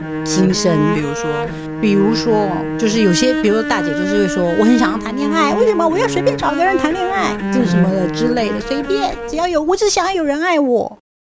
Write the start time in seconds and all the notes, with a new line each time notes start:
0.00 D#3
0.52 G#3
0.99 A#3
1.48 D#3
2.96 D#4
3.46 D4
4.45 D#4
4.92 G#3
5.90 C#3
6.42 C#4
6.64 C4
6.93 A#3
7.14 G#3
7.40 G3
7.65 F3
7.88 D#3
8.39 G#3
8.60 A#3
8.84 C#4
9.12 A#3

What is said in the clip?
心声，比如说，比如说，就是有些，比如说大姐就是会说，我很想要谈恋爱，为什么我要随便找一个人谈恋爱，就是什么的之类的，随便，只要有，我只想要有人爱我。